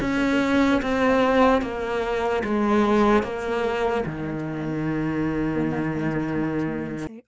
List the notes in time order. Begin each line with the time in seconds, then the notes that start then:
0.00 C#4
0.81 C4
1.61 A#3
2.44 G#3
3.22 A#3
4.05 D#3